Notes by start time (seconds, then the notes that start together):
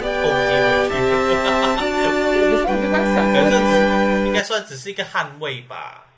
0.00 B3 G4 D5 G5
0.88 C4 E5 A5
1.78 D4 F#4 D5
2.66 G3 D4 B4 G5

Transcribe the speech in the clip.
攻击回去？有的时候我就在想，可是只应该算只是一个捍卫吧？